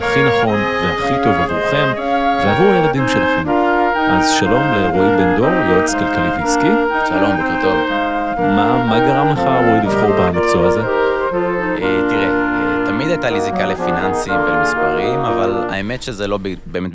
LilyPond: <<
  \new Staff \with { instrumentName = "flute" } { \time 4/4 \tempo 4 = 122 f''4 gis''4 f''4 dis''4 | f''4 g''4 gis''4 f''4 | g''4 f''2 dis''4 | f''2 g''2 |
f''2 g''4 f''4 | dis''4 d''4 c''2 | ais'2. fis'4 | gis'4 ais'8 gis'8 fis'4 f'4 | }
  \new Staff \with { instrumentName = "oboe" } { \time 4/4 cis''4 dis''4. cis''8 c''4 | cis''2 c''4 ais'4~ | ais'4 c''4 ais'8 gis'8 g'4 | c''4 ais'2 c''4~ |
c''4 ais'2 a'4 | ais'8 c''8 d''8 ais'4. a'4 | f'2.~ f'8 dis'8 | d'8 dis'8 f'4. dis'4 d'8 | }
  \new Staff \with { instrumentName = "clarinet" } { \time 4/4 ais'4 gis'2.~ | gis'4 ais'4 dis'4 f'4 | dis'2 d'4 dis'4~ | dis'4 d'4 dis'2~ |
dis'4 d'4 dis'8 d'8 c'4 | g'4 f'4 g'4 f'8 dis'8 | d'2. ais4 | b4 ais2. | }
  \new Staff \with { instrumentName = "bassoon" } { \time 4/4 ais4 c'4 cis'4 gis4 | cis'4 ais4 c'4 d'4 | dis'4 gis4 ais4 c'8 ais8 | gis4 ais4 dis'8 d'8 c'8 ais8 |
gis4 ais4 dis4 f4 | g8 a8 ais4 dis4 f4 | ais,2. dis8 fis8 | f8 dis8 d4 dis4 ais,4 | }
>>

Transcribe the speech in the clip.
הכי נכון והכי טוב עבורכם ועבור הילדים שלכם. אז שלום לרועי בן דור, יועץ כלכלי ועסקי. שלום, בוקר טוב. מה, מה גרם לך, רועי, לבחור במקצוע הזה? אה, תראה, אה, תמיד הייתה לי זיקה לפיננסים ולמספרים, אבל האמת שזה לא באמת